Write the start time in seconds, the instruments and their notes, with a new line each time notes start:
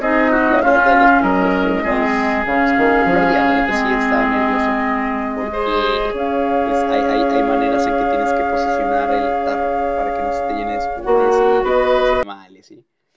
0.00 bassoon C4, clarinet D#4, oboe G#4, flute D#5
0.31 oboe F#4
0.60 bassoon C#4, clarinet C#4, oboe F4, flute F5
1.22 bassoon F#3, oboe A#4, flute D#5
1.83 bassoon G#3, clarinet C4, oboe G#4
2.45 bassoon C#3, clarinet C#4, flute F5
2.77 bassoon D#3
3.05 bassoon F3
3.37 bassoon C#3
3.68 bassoon G#3, clarinet C4, flute D#5
5.49 clarinet G#4, oboe C5
6.12 bassoon C#4, oboe C#5, flute F5
11.02 bassoon A#3, clarinet F#4, flute F#5
11.62 bassoon B3, oboe B4, flute D#5